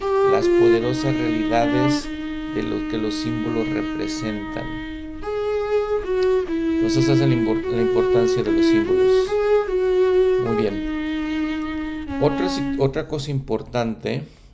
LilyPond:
\new Staff \with { instrumentName = "viola" } { \time 4/4 \tempo 4 = 149 g'4 f'4 dis'2 | d'4 dis'2.~ | dis'1~ | dis'4 gis'2 fis'4 |
e'2. fis'4~ | fis'4 e'4 fis'4 gis'4 | fis'2 gis'8 dis'4.~ | dis'2 cis'2 | }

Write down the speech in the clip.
las poderosas realidades de lo que los símbolos representan. Entonces esa es la, importancia de los símbolos. Muy bien. Otra, otra cosa importante